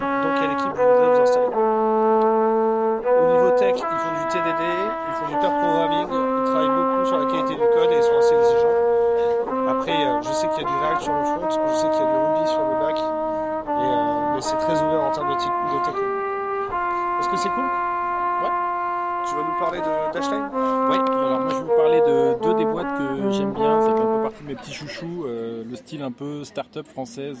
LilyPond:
\new Staff \with { instrumentName = "trombone" } { \time 4/4 \tempo 4 = 79 cis'4 b4 a2 | b4 e'2 d'4 | c'2 ais2~ | ais8 c'8 d'8 dis'8 f'8 d'8 dis'4~ |
dis'2 d'4 dis'4 | f'4 g'4 f'2~ | f'2 dis'8 cis'8 c'4~ | c'8 ais4 a8 cis'8 g8 a4 | }